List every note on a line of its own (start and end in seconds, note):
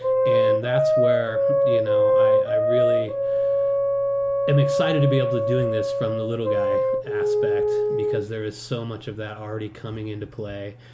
0.00 0.61 C5
0.63 1.24 D#5
1.25 1.85 C#5
1.85 2.45 C5
2.45 3.06 D#5
3.07 6.43 C#5
6.43 7.04 C5
7.04 8.27 G#4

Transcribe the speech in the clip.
And that's where you know i i really am excited to be able to doing this from the little guy aspect because there is so much of that already coming into play